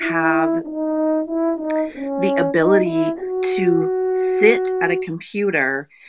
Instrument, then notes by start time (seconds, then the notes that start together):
horn
0.00 E4
0.64 D#4
1.26 E4
1.57 D#4
1.94 C#4
2.54 D#4
2.84 E4
3.17 F#4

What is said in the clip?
have the ability to sit at a computer